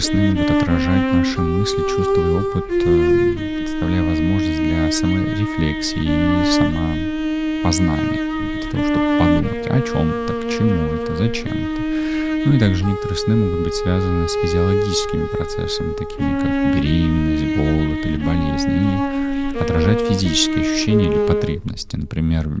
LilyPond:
\new Staff \with { instrumentName = "viola" } { \time 4/4 \tempo 4 = 89 dis'8 d'8 c'4 g'2 | f'4 dis'2.~ | dis'4 d'4 dis'2~ | dis'4 d'4 ais2~ |
ais4 dis'2 gis'4~ | gis'1 | cis'4 dis'2 cis'4~ | cis'4 ais4 dis'4 gis4 | }